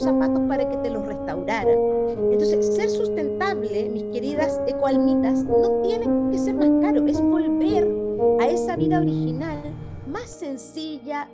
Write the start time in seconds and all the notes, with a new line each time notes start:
0.00 C4
0.51 C#4
1.62 A#3
2.15 G#3
4.37 C#4
4.90 C4
5.48 A#3
6.04 C4
6.57 D4
7.13 D#4
7.69 G#3
8.18 A#3
8.76 D#3